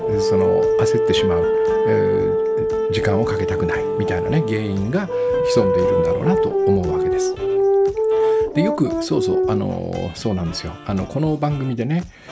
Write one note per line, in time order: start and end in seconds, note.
0.00 5.05 A4
5.08 6.23 B4
6.23 6.51 A4
6.51 6.79 G4
6.79 7.37 F#4
7.38 7.94 G4
7.94 8.51 A4
8.53 8.82 D4
8.83 9.09 E4
9.09 9.67 F#4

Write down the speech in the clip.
その焦ってしまう、えー、時間をかけたくないみたいなね原因が潜んでいるんだろうなと思うわけです。でよくそうそうあのそうなんですよあのこの番組でね